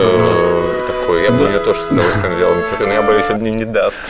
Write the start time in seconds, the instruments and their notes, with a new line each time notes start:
0.00 bassoon A#3, clarinet F#4, oboe C#5, flute E5
0.28 flute D#5
0.56 bassoon B3, oboe B4
1.11 bassoon E3, clarinet G#4, flute E5
2.27 bassoon A3, clarinet A4, oboe C#5
2.81 bassoon D3, oboe D5, flute F5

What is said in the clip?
это да. такой, я бы да. у него тоже с удовольствием интервью, но я боюсь, он мне не даст.